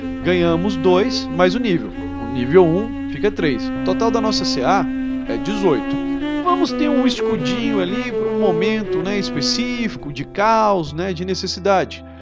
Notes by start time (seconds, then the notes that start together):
0.00 C4
1.94 C#4
3.36 C4
5.26 C#4
6.21 D4
6.47 C#4
6.67 B3
7.16 A3
7.38 B3
7.61 C#4
7.88 B3
8.10 A3
8.85 F#3
9.04 B3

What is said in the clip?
ganhamos 2 mais o nível. O nível 1 um fica 3. O total da nossa CA é 18. Vamos ter um escudinho ali para um momento né, específico de caos, né, de necessidade,